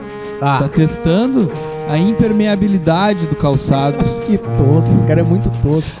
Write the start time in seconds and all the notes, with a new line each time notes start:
0.00 G#3
0.76 A#3
1.52 D#3
2.98 G#3
3.75 A#3
4.45 A#2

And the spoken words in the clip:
Tá Ah, testando a impermeabilidade do calçado. que tosco, o cara é muito tosco.